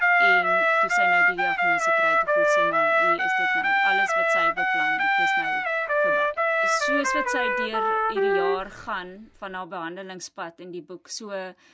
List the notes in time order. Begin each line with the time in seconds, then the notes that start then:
0.00 F5
0.43 E5
0.89 F5
1.37 G5
1.57 F5
1.80 E5
2.26 D5
2.72 E5
3.18 F#5
3.63 G5
4.08 E5
4.56 F#5
4.99 G5
5.43 F#5
5.65 E5
5.88 D5
6.36 E5
6.80 D5
7.03 C5
7.25 B4
7.73 A4
8.15 G4